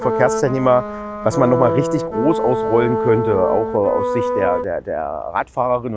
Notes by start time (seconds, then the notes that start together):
0.00 A3
0.45 G#3
1.29 E3
2.10 A3
3.82 B3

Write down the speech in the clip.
Verkehrsteilnehmer was man nochmal richtig groß ausrollen könnte, auch äh, aus Sicht der, der, der Radfahrerinnen